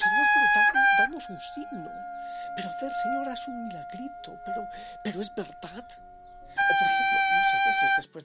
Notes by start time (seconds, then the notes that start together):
0.00 G#5
0.74 G5
1.09 F5
6.56 G5